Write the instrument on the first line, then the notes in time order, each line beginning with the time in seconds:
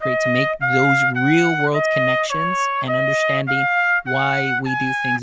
trumpet
0.00 D#5
0.60 F5
1.14 F#5
1.73 D#5
2.29 C#5
2.87 D#5
3.46 F5
4.05 F#5
4.64 G#5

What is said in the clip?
great to make those real world connections and understanding why we do things